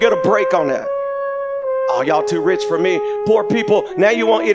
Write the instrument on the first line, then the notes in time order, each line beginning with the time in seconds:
horn
0.00 C5
0.81 C#5
1.62 C5
2.03 G#4
3.88 F#4
4.11 E4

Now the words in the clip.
get a break on that. Oh, y'all too rich for me. Poor people. Now you won't eat